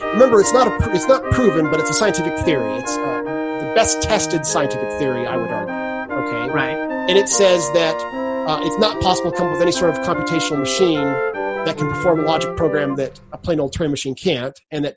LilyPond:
<<
  \new Staff \with { instrumentName = "trumpet" } { \time 4/4 \tempo 4 = 148 dis''4 ais''4 g''4 dis''4 | f''4 g''4 gis''2 | g''2. gis''4~ | gis''2 g''4 f''4 |
g''4 a''4 ais''2~ | ais''2. a''4 | g''4 f''4 e''4 f''4 | g''4 f''4 e''4 d''4 | }
  \new Staff \with { instrumentName = "horn" } { \time 4/4 ais'2. c''4 | ais'2 c''4 ais'4~ | ais'2. c''4~ | c''2. ais'4~ |
ais'4 c''4 d''2 | c''4 ais'4 c''2~ | c''4. b'8 c''2 | b'4 a'8 b'8 c''4 b'4 | }
  \new Staff \with { instrumentName = "trombone" } { \time 4/4 g'4 f'4 dis'8 f'8 g'4 | f'4 dis'2 f'4 | dis'1~ | dis'4 c'8 d'8 dis'4 f'4 |
dis'2 f'2 | e'4 f'4 g'4 f'4 | e'4 f'4 g'4 a'4 | d'8 e'8 f'4 g'4.~ g'16 f'16 | }
  \new Staff \with { instrumentName = "tuba" } { \time 4/4 dis'4 d'4 dis'4 c'4 | d'4 dis'4 c'4 d'4 | dis'2 dis4 gis4~ | gis4 f4 c'4 d'4 |
dis'4 c'4 ais2 | c'4 d'4 e'4 f'4 | c'4 d'4 c'8 ais8 a4 | g4 d4 e8 f8 g4 | }
>>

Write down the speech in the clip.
remember, it's not a, it's not proven, but it's a scientific theory. It's uh, the best tested scientific theory, I would argue. Okay, right. And it says that uh, it's not possible to come up with any sort of computational machine that can perform a logic program that a plain old Turing machine can't, and that